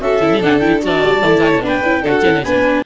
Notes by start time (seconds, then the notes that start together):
0.00 C#4 F#4 A4 E5
0.21 E4
0.40 D4 F#5
0.59 E4 G5
0.82 F#4 D5 A5
1.04 G3
1.22 A3 E4
1.41 C#5
1.61 B3 D4 B4 G5
1.83 C#4 E4
2.01 D4 F#4 A4 F#5
2.22 C#4 E4
2.43 B3 D4 B4 G#5